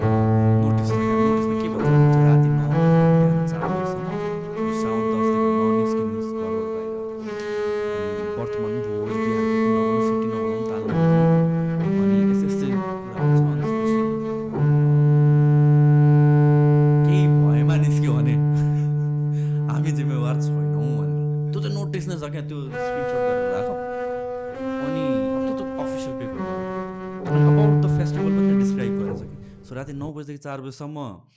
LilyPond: \new Staff \with { instrumentName = "double bass" } { \time 4/4 \tempo 4 = 66 a,4 a4 d4 e4 | fis8 gis8 a2. | gis2 a2 | e4 g4 fis8 d8 a4 |
d1~ | d1~ | d4 b2 c'4~ | c'4 fis4 d4 g4 | }